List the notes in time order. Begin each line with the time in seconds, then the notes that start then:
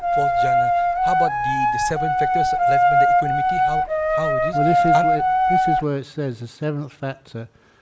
0.00 F5
0.95 F#5
1.27 G#5
1.94 F#5
2.58 F5
3.21 F#5
3.86 D#5
4.51 F5
5.16 F#5